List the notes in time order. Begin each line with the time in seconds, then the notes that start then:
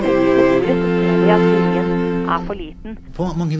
0.00 C3 E4 G4 C5
0.62 F3 C4 F4 A4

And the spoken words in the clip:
penger på bordet, så ser vi at viljen er for liten. På mange